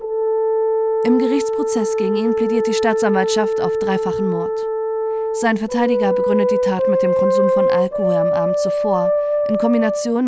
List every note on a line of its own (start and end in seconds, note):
0.00 5.66 A4
5.68 6.76 B4
6.76 7.89 C5
7.91 10.16 D5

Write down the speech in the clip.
Im Gerichtsprozess gegen ihn plädiert die Staatsanwaltschaft auf dreifachen Mord. Sein Verteidiger begründet die Tat mit dem Konsum von Alkohol am Abend zuvor, in Kombination